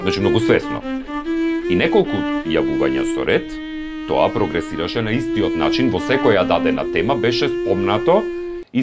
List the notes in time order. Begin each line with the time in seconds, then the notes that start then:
0.00 G4
0.19 F4
0.39 E4
0.61 D4
0.81 C4
1.07 D4
1.24 E4
1.62 F4
1.84 E4
2.04 D4
2.44 E4
3.31 D#4
5.13 E4
5.97 D4
6.36 C4
6.80 F4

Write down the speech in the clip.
Значи многу свесно. И неколку јавувања со ред, тоа прогресираше на истиот начин, во секоја дадена тема беше спомнато и